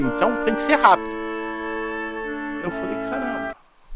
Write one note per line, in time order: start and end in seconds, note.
0.00 0.89 A#3
0.00 0.88 D4
0.00 0.44 F4
0.00 0.90 D5
0.46 0.88 G4
0.88 2.62 A3
0.88 2.22 E4
0.88 3.08 A4
0.88 2.66 C#5
2.22 2.64 D4
2.62 3.51 A2
2.62 3.52 C#4
2.69 3.53 E5
3.10 3.53 G4